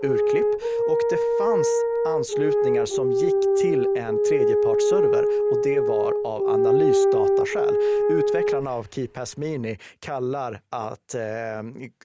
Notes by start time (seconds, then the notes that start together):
0.00 G#4
0.61 A#4
2.29 G#4
2.89 G4
4.04 G#4
6.35 G4
7.48 G#4